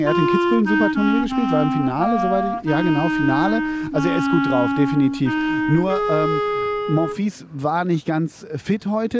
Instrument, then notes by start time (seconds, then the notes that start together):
clarinet
0.04 F4
0.63 D#4
0.94 C#4
1.27 C4
1.97 A#3
2.64 D#4
3.91 C#4
5.22 D#4
5.86 G#4